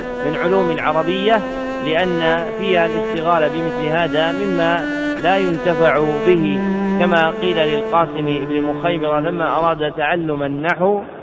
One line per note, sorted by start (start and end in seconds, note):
0.00 0.79 B3
0.79 1.99 C4
1.99 2.39 B3
2.39 3.17 A3
3.17 3.97 B3
3.99 4.78 C#4
4.78 5.18 D4
5.19 5.54 C#4
5.54 5.94 B3
5.98 6.37 A3
6.37 7.17 G3
7.17 7.97 A3
8.00 9.60 D3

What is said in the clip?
من علوم العربية لأن فيها الاشتغال بمثل هذا مما لا ينتفع به. كما قيل للقاسم بن مخيمرة لما أراد تعلم النحو